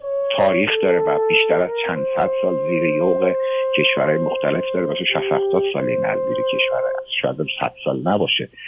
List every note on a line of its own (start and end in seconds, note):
0.00 0.66 C#5
0.66 1.64 A4
1.64 1.95 A#4
1.95 5.08 C5
5.09 5.75 G4
5.76 7.08 C5